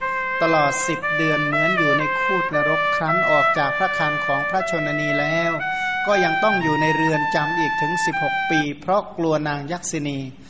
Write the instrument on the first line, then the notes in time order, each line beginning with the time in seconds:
trumpet
0.00 C5
1.01 D5
1.52 E5
1.77 D5
1.99 C5
2.52 D5
3.07 E5
3.55 D5
4.59 E5
5.59 F#5
6.10 G5
6.60 A#5
7.12 A5
8.12 G5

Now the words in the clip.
ตลอดสิบเดือนเหมือนอยู่ในคูดนรกครั้นออกจากพระคันของพระชนนีแล้ว ก็ยังต้องอยู่ในเรือนจำอีกถึง 16 ปี เพราะกลัวนางยักษินี